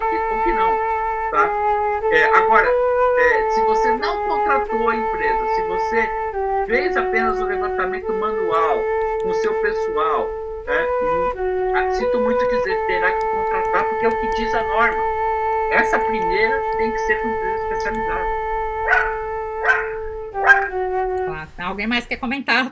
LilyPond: \new Staff \with { instrumentName = "flute" } { \time 4/4 \tempo 4 = 90 a'2 gis'4 a'4 | b'4 a'4 gis'4 a'4~ | a'4. g'8 fis'2 | a'1 |
b'4 fis'4 b'4 a'4~ | a'1~ | a'1~ | a'2~ a'8 g'8 fis'4 | }